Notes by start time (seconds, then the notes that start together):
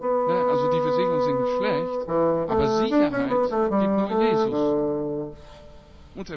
0.00 B3
2.07 E3
2.47 A3
2.89 D4
3.10 C#4
3.27 B3
3.50 A3
3.69 G3
4.08 A3
4.49 D3